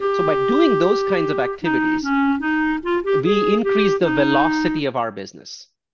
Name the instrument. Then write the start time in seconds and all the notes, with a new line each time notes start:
clarinet
0.00 G4
1.62 D#4
2.01 C#4
2.38 D#4
2.82 F4
3.03 G4
3.22 G#4
3.62 G4
4.00 D#4